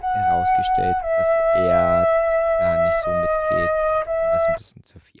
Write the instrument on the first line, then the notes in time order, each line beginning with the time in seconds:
flute
0.00 F#5
1.02 E5
3.02 D#5
4.06 E5